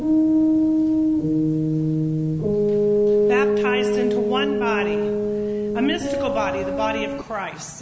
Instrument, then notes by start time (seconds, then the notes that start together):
tuba
0.00 D#4
1.19 D#3
2.42 G#3
6.00 C#4